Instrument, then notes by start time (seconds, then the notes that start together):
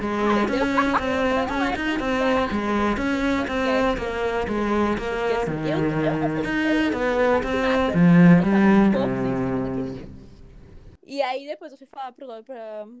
cello
0.00 G#3
0.48 C#4
0.98 C4
1.49 C#4
1.75 D#4
1.99 C4
2.51 G#3
2.97 C#4
3.47 C4
3.97 A#3
4.47 G#3
4.98 A#3
5.47 D#3
6.43 D#4
6.92 B3
7.43 C4
7.93 F3
8.43 G3
8.95 C3